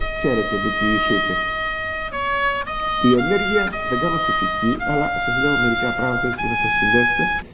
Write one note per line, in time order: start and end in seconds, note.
0.00 2.11 D#5
2.11 2.64 C#5
2.65 3.17 D#5
3.17 3.70 F5
3.72 4.78 D#5
4.79 6.37 F5
6.37 7.42 G#5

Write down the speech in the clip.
ξέρετε με τι ισούται. Η ενέργεια δεν κάνω φυσική αλλά σας λέω μερικά πράγματα έτσι για να τα συνδέσετε.